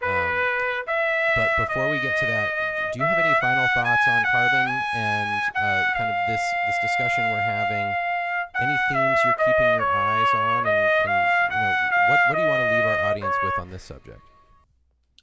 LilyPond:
\new Staff \with { instrumentName = "trumpet" } { \time 4/4 \tempo 4 = 141 b'2 e''2 | dis''2. e''4 | fis''4 gis''4 fis''4 gis''4~ | gis''4 fis''4 f''2~ |
f''1 | fis''4 e''4 dis''4 cis''4~ | cis''4 dis''4 f''4 fis''4 | f''4 dis''2 cis''4 | }